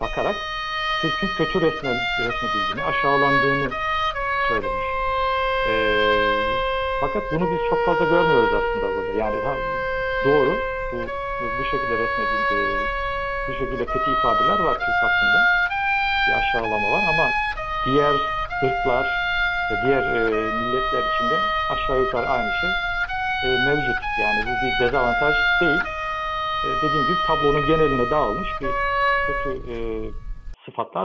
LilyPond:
\new Staff \with { instrumentName = "oboe" } { \time 4/4 \tempo 4 = 65 dis''2 f''8 dis''8 cis''4 | dis''8 cis''8 c''2. | ais'2 c''2 | cis''2. dis''4 |
f''4 g''4 gis''4 dis''4 | f''2 dis''2 | f''4 fis''4 gis''8 fis''8 f''4 | dis''2. cis''4 | }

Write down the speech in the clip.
bakarak Türk'ün kötü resme, resmedildiğini, aşağılandığını söylemiş. E, fakat bunu biz çok fazla görmüyoruz aslında burada. Yani doğru bu bu şekilde resmedil, e, bu şekilde kötü ifadeler var Türk hakkında. Bir aşağılama var ama diğer ırklar, diğer e, milletler içinde aşağı yukarı aynı şey e, mevcut. Yani bu bir dezavantaj değil. E, dediğim gibi tablonun geneline dağılmış bir kötü e, sıfatlar